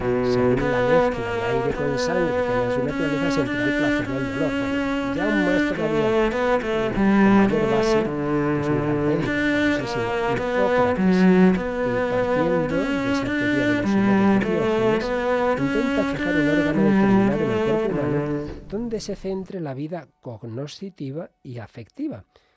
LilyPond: \new Staff \with { instrumentName = "cello" } { \time 4/4 \tempo 4 = 104 b,4 b4 ais4 b4~ | b4 cis'4 d'4 cis'4~ | cis'4 d'4 a4 b8 a8 | g4 a4 d2 |
d'4 ais4 b4 fis4 | b2 cis'4 d'4 | g4 a4 b4 cis'4 | d'4 g4 a4 d4 | }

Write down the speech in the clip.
Según la mezcla de aire con sangre que haya en su naturaleza, sentirá el placer o el dolor. Bueno, ya aún más todavía, eh, con mayor base, pues un gran médico famosísimo, Hipócrates, que partiendo de esa teoría de los humores de Diógenes, intenta fijar un órgano determinado en el cuerpo humano donde se centre la vida cognoscitiva y afectiva.